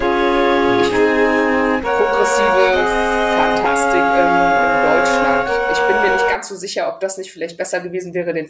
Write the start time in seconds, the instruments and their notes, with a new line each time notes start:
0.00 cello C#4, saxophone F4, violin G#4, clarinet C#5
0.89 cello C4, saxophone D#4, clarinet G#5
1.82 cello A#3, saxophone A#4, violin C#5, clarinet F#5
2.72 cello C4, saxophone G#4, violin D#5
3.64 cello C#4, violin C#5, clarinet F5
4.55 cello C4
5.45 cello A#3, saxophone A#4, clarinet F#5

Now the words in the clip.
Mhm. Ich, progressive Fantastik in, in Deutschland. Ich bin mir nicht ganz so sicher, ob das nicht vielleicht besser gewesen wäre, den